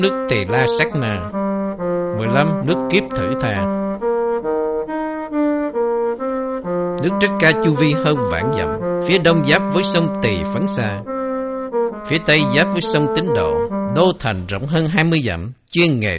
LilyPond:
\new Staff \with { instrumentName = "bassoon" } { \time 4/4 \tempo 4 = 136 c'4 ais4 gis4 g4 | f4 g4 c4 c'4 | g4 ais4 dis4 dis'4 | d'4 ais4 c'4 f4 |
g4 a8 b8 c'8 b8 a4 | f4 g2.~ | g4 c'4. ais8 gis4 | g4 a4 ais4 g4 | }